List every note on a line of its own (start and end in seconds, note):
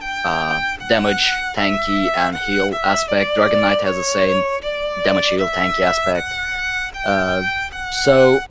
0.00 0.77 G5
0.79 1.56 F#5
1.56 2.32 E5
2.32 2.70 F#5
2.71 3.07 E5
3.07 3.84 D5
3.84 4.61 C#5
4.62 5.37 D5
5.37 6.14 E5
6.14 6.91 F#5
6.93 7.70 G5
7.71 8.47 F#5